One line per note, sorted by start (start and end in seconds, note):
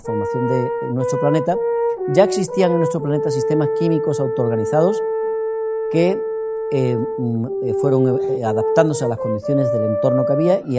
0.04 0.98 A#4
0.98 1.47 B4
1.51 1.97 A#4
1.97 2.46 F#4
2.48 2.97 B4
2.98 7.44 A4
7.45 8.42 G4
8.42 8.91 A4
8.91 9.15 A#4
9.16 9.41 C5
9.42 10.65 D5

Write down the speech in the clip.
formación de nuestro planeta, ya existían en nuestro planeta sistemas químicos autoorganizados que eh, mm, eh, fueron eh, adaptándose a las condiciones del entorno que había y